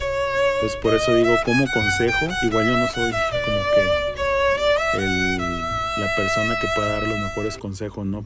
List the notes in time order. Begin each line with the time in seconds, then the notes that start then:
0.00 C#5
0.84 D#5
1.23 E5
1.47 G#5
1.65 F#5
2.07 G5
2.29 F#5
2.51 E5
2.93 F#5
3.12 E5
3.31 D5
4.16 C#5
4.57 D5
4.77 E5
4.98 F#5
5.38 E5